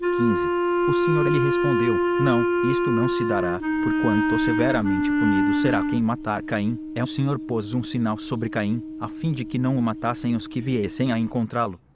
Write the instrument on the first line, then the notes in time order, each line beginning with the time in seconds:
clarinet
0.00 F4
3.59 D#4
4.81 D4
5.99 D#4